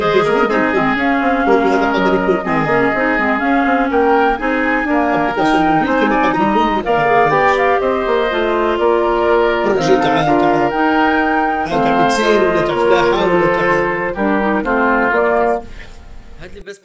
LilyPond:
<<
  \new Staff \with { instrumentName = "flute" } { \time 4/4 \tempo 4 = 123 dis''2 f''2 | dis''2. f''4 | g''4 gis''2 g''4 | gis''4 ais''4 f''4 g''8 f''8 |
dis''2 d''2 | f''2 g''2 | f''4 dis''4 cis''4 c''4~ | c''4 ais'4 c''4 d''4 | }
  \new Staff \with { instrumentName = "oboe" } { \time 4/4 c''8 ais'8 gis'2 ais'4~ | ais'4 gis'2. | ais'4 gis'4 ais'2 | c''8 d''8 dis''4 d''2 |
c''2 ais'2~ | ais'8 a'8 ais'2. | c''2 ais'4 a'4~ | a'4 g'4 f'2 | }
  \new Staff \with { instrumentName = "clarinet" } { \time 4/4 gis'4 dis'8 c'8 cis'2~ | cis'4 c'8 cis'8 dis'8 c'8 cis'4~ | cis'4 dis'4 ais4 dis'4~ | dis'2 ais'8 gis'8 g'4~ |
g'4 f'2. | dis'4 f'4 dis'2 | c'4 f'2.~ | f'4 d'8 dis'8 c'4 ais4 | }
  \new Staff \with { instrumentName = "bassoon" } { \time 4/4 gis8 ais8 c'8 gis8 cis'8 c'8 ais8 gis8 | fis4 gis8 ais8 c'8 gis8 cis'8 c'8 | ais4 c'4 d'4 dis'4 | c'4 g8 gis8 ais4 b4 |
c'8 ais8 a4 ais2 | c'4 d'4 dis'2 | a2 ais4 f4~ | f4 g4 a4 ais4 | }
>>